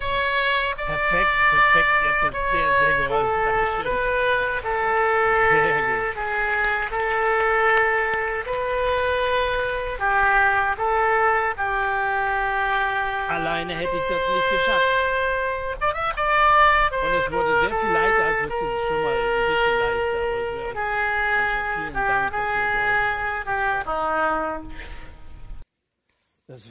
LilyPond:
\new Staff \with { instrumentName = "oboe" } { \time 4/4 \tempo 4 = 78 cis''4 d''2 cis''4 | a'4 b'4 a'2 | gis'4 a'2 b'4~ | b'4 g'4 a'4 g'4~ |
g'2 c''2~ | c''8 d''16 e''16 d''4 c''8 ais'8 a'4 | ais'2. gis'4~ | gis'8 g'8 gis'4. g'8 dis'4 | }